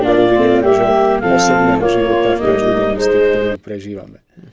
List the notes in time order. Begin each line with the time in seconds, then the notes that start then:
0.00 A#3 D4 F4 D5
0.35 A3 C4
0.61 G3 A#3 G4 E5
1.19 F3 C4 A4 F5
1.79 A#3 F4 C#5
2.38 G3 D#4 D#5
2.95 G#3 C5